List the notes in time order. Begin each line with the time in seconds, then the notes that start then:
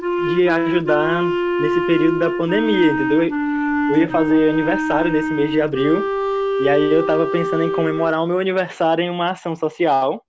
0.00 F4
0.42 E4
0.84 F4
2.45 D#4
3.27 D4
4.07 D#4
5.72 G4